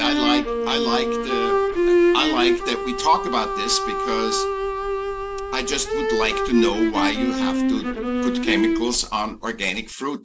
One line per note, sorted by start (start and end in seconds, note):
0.00 0.43 D4
0.44 1.27 A#3
1.27 1.71 G4
1.75 2.17 F4
2.17 2.37 D#4
2.37 2.59 F4
2.59 5.85 G4
5.85 6.28 A4
6.29 6.51 G4
6.51 6.73 F4
6.75 6.94 E4
6.94 7.14 D4
7.14 7.79 C4
7.83 7.94 B3
7.95 8.02 A3
8.02 8.45 B3
8.45 8.88 E4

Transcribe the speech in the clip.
I like, I like the, I like that we talk about this because I just would like to know why you have to put chemicals on organic fruit